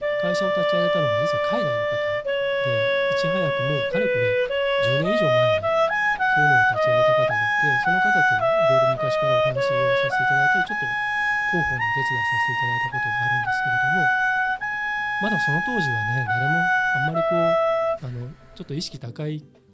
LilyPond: \new Staff \with { instrumentName = "clarinet" } { \time 4/4 \tempo 4 = 107 d''1 | cis''2. b'4 | cis''4 dis''4 e''8 gis''8 fis''4 | dis''4 gis''4 fis''4 e''4 |
dis''4 cis''4 fis''4 gis''4~ | gis''4 ais''2 gis''4 | fis''2 gis''2~ | gis''4 fis''4. e''4. | }